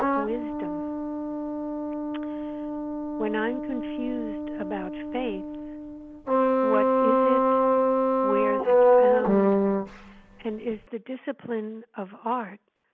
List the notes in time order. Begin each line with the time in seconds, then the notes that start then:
0.00 C#4
0.26 D4
6.26 C4
8.64 B3
9.26 G3